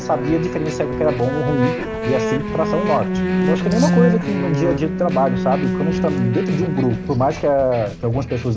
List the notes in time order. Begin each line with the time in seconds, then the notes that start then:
0.00 B2
1.17 B3
1.84 A3
2.40 G#3
2.99 F#3
3.60 F3
4.22 C#3
4.79 F#3